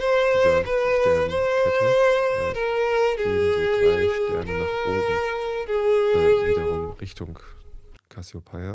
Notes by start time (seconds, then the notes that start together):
0.00 C5
0.65 B4
1.28 C5
2.54 A#4
3.17 G#4
4.46 A#4
5.66 G#4